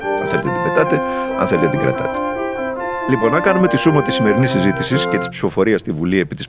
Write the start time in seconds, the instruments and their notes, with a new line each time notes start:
0.00 tuba G3, trombone D4, horn A#4, trumpet G5
0.26 trombone E4
0.44 tuba F3, trombone F4, horn C5, trumpet A5
0.85 tuba C4, trumpet G5
1.30 trombone E4
1.52 tuba D4, trombone F4
1.72 tuba E4, trombone G4
1.94 tuba C4, trombone E4
2.12 tuba D4, trombone F4
2.35 tuba E4, trombone G4
2.56 tuba C4, trombone E4
2.75 trombone F4, tuba F4, trumpet A5
3.00 tuba E4
3.20 tuba D4, horn D5
3.45 tuba C4
3.63 tuba A#3, trumpet G5
3.83 tuba G3, horn A#4
4.05 tuba C4, horn C5
4.46 tuba C3, trombone E4
4.72 horn A#4
4.88 tuba F3, trombone C4, horn A4, trumpet F5